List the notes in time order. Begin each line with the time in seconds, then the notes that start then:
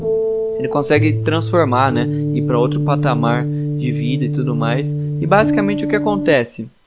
0.00 A3
0.94 A2
1.86 D3
5.39 D4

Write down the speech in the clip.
ele consegue transformar, né, ir para outro patamar de vida e tudo mais. E basicamente o que acontece?